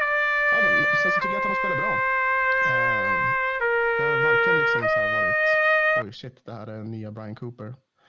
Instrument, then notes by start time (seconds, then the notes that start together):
trumpet
0.00 D5
1.21 C5
3.60 A#4
4.82 D#5